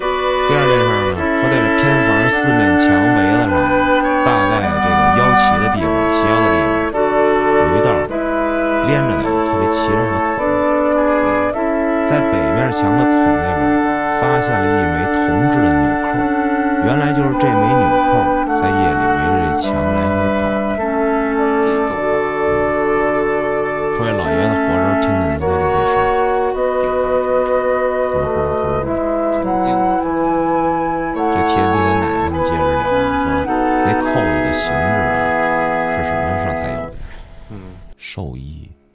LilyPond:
<<
  \new Staff \with { instrumentName = "flute" } { \time 4/4 \tempo 4 = 52 d''4 e''4 fis''4 g''4 | fis''4 e''4 d''4 e''4 | cis''4 d''4 e''4 fis''4~ | fis''2. g''4 |
fis''4 e''4. d''4.~ | d''4 e''4 fis''4 dis''4~ | dis''4 e''8 fis''8 gis''4 fis''8 gis''16 a''16 | gis''4 fis''8 e''2~ e''8 | }
  \new Staff \with { instrumentName = "oboe" } { \time 4/4 b'4 a'2 b'8 cis''8 | d''4 cis''4 a'4 b'4 | a'4. gis'8 a'2~ | a'2. b'4 |
fis'4 b'4 a'2~ | a'2 cis''4 b'4~ | b'2. cis''4 | b'4 a'8 gis'2~ gis'8 | }
  \new Staff \with { instrumentName = "clarinet" } { \time 4/4 fis'4 e'4 d'2 | b4 e'4 fis'4 e'4~ | e'4 d'4 e'4 d'4~ | d'1~ |
d'2 cis'4 fis'4~ | fis'4 cis'4 fis'2~ | fis'4 e'2.~ | e'8 cis'8 dis'4 b2 | }
  \new Staff \with { instrumentName = "bassoon" } { \time 4/4 b4 cis'4 d'4 b4 | g4 a4 d4 gis4 | a4 b4 cis'4 d'4 | d4 d'4 cis'4 b4 |
a4 g4 a4 d4~ | d4 a4 ais4 b4~ | b8 a8 gis8 fis8 e4 a4 | b4 b,4 e2 | }
>>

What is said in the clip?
第二件事呢，说在这偏房四面墙围子上啊，大概这个腰齐的地方，齐腰的地方，有一道连着的特别齐整的孔，嗯在北面墙的孔那边发现了一枚铜制的纽扣，原来就是这枚纽扣在夜里围着这墙来回跑。自己动会儿。嗯，哎呦，说这老爷子活着时候听见的应该就是这声，叮当叮当。咕噜咕噜咕噜的。成精了这扣子。这天地他奶奶他们接着聊啊，说那扣子的形制啊，是什么上才有的呀？嗯，寿衣